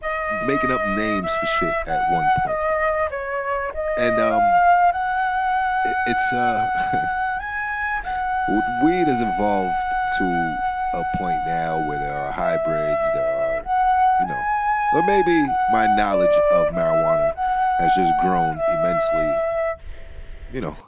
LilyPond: \new Staff \with { instrumentName = "flute" } { \time 4/4 \tempo 4 = 97 dis''2 e''4 fis''4 | dis''4 cis''4 dis''4 f''4 | fis''1 | gis''4 fis''2.~ |
fis''1 | e''2 fis''4 gis''4~ | gis''4 fis''4 d''4 e''4 | fis''2 e''2 | }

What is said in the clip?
making up names for shit at one point. And um it, it's uh weed has evolved to a point now where there are hybrids, there are, you know, or maybe my knowledge of marijuana has just grown immensely, you know,